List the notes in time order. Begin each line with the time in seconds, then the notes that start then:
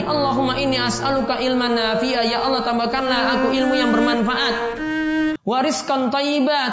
0.00 A#2
1.17 A#3
2.96 C4
3.59 D4
4.17 A#3
4.76 D#4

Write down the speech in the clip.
Allahumma inni as'aluka ilman nafi'a. Ya Allah, tambahkanlah aku ilmu yang bermanfaat. Wariskan taibah.